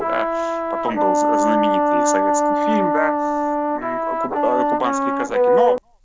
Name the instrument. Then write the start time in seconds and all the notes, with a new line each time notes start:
trombone
0.00 E4
0.94 D4
3.81 E4
4.33 D4
4.81 C#4
5.30 B3